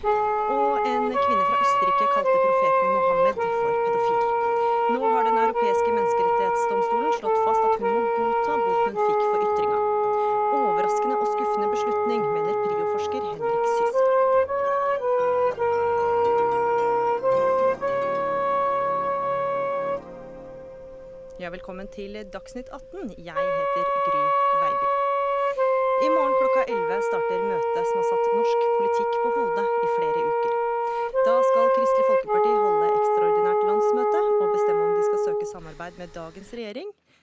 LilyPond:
\new Staff \with { instrumentName = "saxophone" } { \time 4/4 \tempo 4 = 54 gis'4 cis''4 c''4 ais'4~ | ais'8 a'8 ais'4. a'8 ais'4 | gis'1 | ais'8 c''8 cis''8 b'8 ais'4. c''8 |
cis''2 c''2~ | c''4 cis''2 c''4 | ais'1 | c''4 gis'2. | }